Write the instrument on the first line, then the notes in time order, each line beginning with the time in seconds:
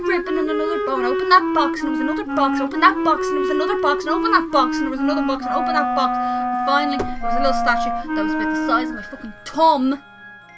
clarinet
0.00 F4
0.23 F#4
0.45 G#4
0.92 F#4
1.35 E4
1.76 D#4
2.24 C#4
2.70 D#4
2.92 E4
3.14 F#4
4.03 E4
4.47 D#4
4.93 C#4
5.39 B3
7.18 A#3
8.04 D#4